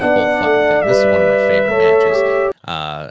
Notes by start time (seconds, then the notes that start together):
0.00 B3 D4 D5 F#5
0.43 A3
0.81 G3 E5
0.88 B4
1.67 A3 A4 C#5
2.12 G4